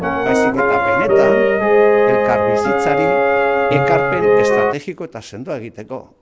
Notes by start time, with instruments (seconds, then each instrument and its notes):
0.00 tuba A#3, trombone C#4, horn A#4, trumpet F#5
0.26 tuba C4, trombone D#4
0.53 tuba C#4, trombone F4, horn G#4, trumpet F5
0.78 horn C#5
1.07 tuba G3, trombone A#4, trumpet D#5
1.59 tuba G#3, trombone G#4, horn C5
2.63 tuba C#4, horn C#5, trumpet F5
3.70 tuba C#3
4.19 tuba G#3, horn C5, trumpet D#5
4.49 trombone F#4